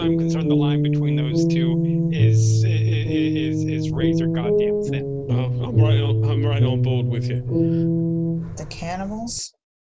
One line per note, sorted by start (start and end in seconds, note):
0.00 0.42 E3
0.42 1.30 D3
1.30 2.17 E3
2.17 3.05 A2
3.05 3.93 D#3
3.99 4.42 E3
4.42 4.86 G#3
4.86 5.28 C#3
5.28 5.72 B2
5.74 6.59 A2
6.59 7.47 B2
7.50 8.39 E3